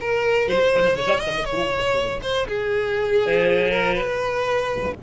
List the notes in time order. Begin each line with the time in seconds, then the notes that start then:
0.00 A#4
0.48 C5
0.95 C#5
1.19 D#5
1.44 C#5
2.22 C5
2.47 G#4
3.70 A#4
3.94 B4